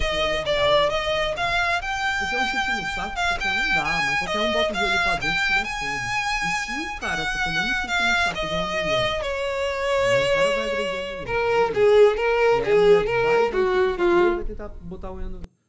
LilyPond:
\new Staff \with { instrumentName = "violin" } { \time 4/4 \tempo 4 = 133 dis''4 d''4 dis''4 f''4 | g''2. f''8 g''8~ | g''8 gis''4 dis''4 f''4 g''8~ | g''8 gis''2. fis''8~ |
fis''4. f''4 dis''4.~ | dis''8 cis''2.~ cis''8~ | cis''4 ais'4 gis'4 ais'4 | gis'4 ais'4 fis'4 f'4 | }